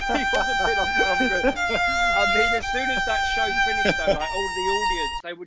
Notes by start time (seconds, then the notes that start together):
0.00 G5
1.55 F5
2.62 G5
4.20 A#5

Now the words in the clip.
he was a bit like Margaret. I mean, as soon as that show finished, though, like all the audience, they were